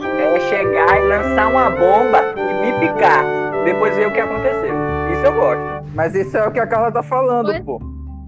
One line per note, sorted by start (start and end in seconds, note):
0.00 0.31 D#4
0.00 1.75 G4
0.00 0.58 C5
0.00 0.60 G5
0.31 0.60 F4
0.58 1.19 G4
0.58 1.16 B4
0.58 1.18 D5
1.16 1.76 C4
1.16 2.33 C5
1.16 1.76 E5
1.75 2.34 A3
1.75 2.33 A4
1.75 2.34 F#5
2.34 2.92 G3
2.34 4.09 D4
2.34 2.95 B4
2.34 2.94 G5
2.92 3.50 A3
2.92 3.51 F#4
2.92 3.52 F#5
3.50 4.08 G3
3.50 4.09 B4
3.50 4.68 E5
4.09 4.67 A3
4.09 4.67 C#4
4.09 5.85 A4
4.67 5.84 D3
4.67 5.83 F#4
4.67 5.84 D5